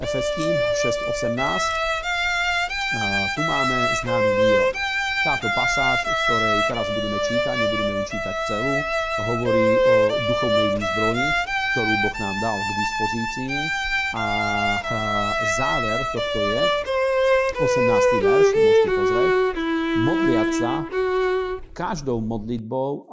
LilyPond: \new Staff \with { instrumentName = "violin" } { \time 4/4 \tempo 4 = 89 d''2 e''4 f''4 | g''4 e''4 c''4 g''4 | f''4 e''4 d''2 | e''2 c''4 d''4 |
e''8 f''8 g''4 a''2 | g''4 f''4 e''2 | d''4 c''4 b'4 g'8 a'8 | fis'4 e'2 fis'4 | }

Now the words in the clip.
Efeským 6.18. Tu máme známy výrok. Táto pasáž, z ktorej teraz budeme čítať, nebudeme ju čítať celú, hovorí o duchovnej výzbroji, ktorú Boh nám dal k dispozícii. A záver tohto je, 18. verš, môžete pozrieť, modliať sa každou modlitbou